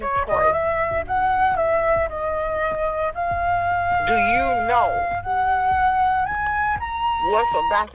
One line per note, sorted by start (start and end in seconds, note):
0.01 0.27 C#5
0.28 0.52 D#5
0.52 1.04 E5
1.07 1.56 F#5
1.56 2.08 E5
2.09 3.13 D#5
3.14 5.22 F5
5.22 6.25 F#5
6.25 6.77 G#5
6.79 7.84 A#5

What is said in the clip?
to pray. Do you know what's about